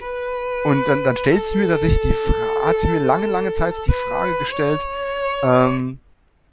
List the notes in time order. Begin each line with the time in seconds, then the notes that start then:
0.00 B4
1.30 A4
3.87 B4
4.50 C#5